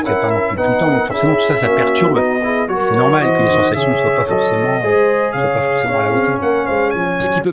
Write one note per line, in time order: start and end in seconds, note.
0.00 0.56 C#4
0.00 0.57 E4
0.00 0.53 A#4
0.00 0.29 F#5
0.29 0.56 E5
0.54 1.09 B3
0.54 1.10 D#4
0.54 0.81 B4
0.54 1.09 F#5
0.83 1.10 A#4
1.09 1.63 C#4
1.09 1.62 E4
1.09 1.63 G#4
1.09 2.14 E5
1.62 2.15 A#3
1.62 2.12 C#4
1.62 2.42 F#4
2.12 2.67 B3
2.12 2.39 D#4
2.12 2.67 D#5
2.43 2.68 E4
2.43 2.69 G#4
2.67 3.20 F#3
2.67 3.74 F#4
2.67 3.22 A#4
2.67 3.20 C#5
3.20 3.47 E3
3.20 3.75 C5
3.20 3.73 D#5
3.50 3.73 D#3
3.73 4.26 C#3
3.73 4.27 G#4
3.73 4.81 C#5
3.73 4.26 E5
4.27 4.82 F#3
4.27 4.80 A4
4.27 5.32 D#5
4.81 5.34 G#3
4.81 5.86 G#4
4.81 5.34 C5
5.32 5.85 C#3
5.32 5.87 C#5
5.32 6.38 F5
5.85 6.11 C#4
5.85 7.44 C#4
5.85 6.40 G#4
6.11 6.37 C4
6.41 6.68 A#3
6.41 6.65 A#4
6.41 6.66 F#5
6.65 6.94 G#3
6.65 6.91 C5
6.65 6.90 F5
6.90 7.21 F3
6.90 7.44 C#5
6.90 7.43 G#5
7.21 7.44 F#3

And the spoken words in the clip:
fait pas non plus tout le temps. Donc forcément tout ça ça perturbe et c'est normal que les sensations ne soient pas forcément soient pas forcément à la hauteur. Ce qui peut